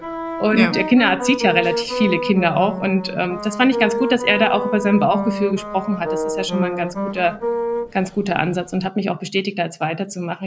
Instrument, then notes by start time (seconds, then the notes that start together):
bassoon
0.00 E4
0.70 D#4
0.95 C#4
1.17 B3
1.38 A#3
1.88 B3
2.33 F#3
3.27 G#3
3.70 A#3
4.17 B3
5.07 G3
5.55 G#3
6.03 D#3
6.47 F3
6.93 G3
7.14 G#3
7.40 A#3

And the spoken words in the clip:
Und ja. der Kinderarzt sieht ja relativ viele Kinder auch. Und ähm, das fand ich ganz gut, dass er da auch über sein Bauchgefühl gesprochen hat. Das ist ja schon mal ein ganz guter ganz guter Ansatz und hat mich auch bestätigt, da jetzt weiterzumachen.